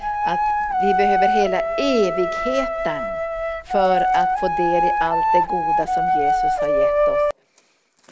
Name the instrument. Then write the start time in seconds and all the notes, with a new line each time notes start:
flute
0.00 G#5
0.71 F#5
1.43 E5
3.67 F#5
4.35 G#5
5.09 A5
5.47 G#5
5.84 F#5
6.58 D5